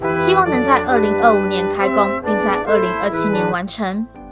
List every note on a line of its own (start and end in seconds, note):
0.00 0.44 E3
0.00 0.46 E4
0.00 0.44 G4
0.00 0.44 B4
0.44 0.89 F#3
0.44 1.78 D4
0.44 0.88 A4
0.44 0.89 D5
0.89 1.77 G3
0.89 2.21 G4
0.89 1.78 B4
1.78 2.22 C4
1.78 2.23 E5
2.21 2.65 B3
2.21 2.67 D4
2.21 2.65 G#4
2.21 2.66 D5
2.65 3.10 A3
2.65 3.31 E4
2.65 3.11 A4
2.65 3.10 C5
3.10 3.54 E3
3.10 3.54 G#4
3.10 3.54 B4
3.31 3.54 D4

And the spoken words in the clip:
希望能在二零二五年开工，并在二零二七年完成。